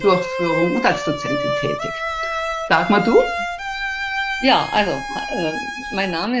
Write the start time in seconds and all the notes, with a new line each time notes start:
0.00 C5
0.89 D5
1.79 E5
2.72 F5
3.58 G5
4.47 G#5